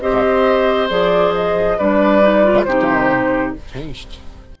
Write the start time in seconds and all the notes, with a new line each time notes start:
0.00 C4 G4 C5 D#5
0.89 F3 G#4 D5
1.35 D#5
1.77 G3 D4 B4 D5
2.22 D#4
2.44 F4
2.64 C3 D#4 G4 C5